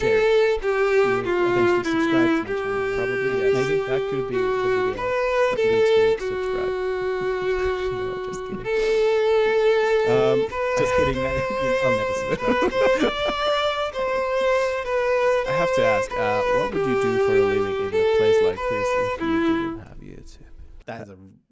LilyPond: \new Staff \with { instrumentName = "violin" } { \time 4/4 \tempo 4 = 97 a'4 g'4 f'4 e'4 | g'2. fis'4 | b'4 a'4 fis'2~ | fis'2 a'2~ |
a'4 b'4 c''2 | b'8 c''8 d''4. c''4. | b'4 c''4 b'4 g'4~ | g'4 a'4 b'4 e'4 | }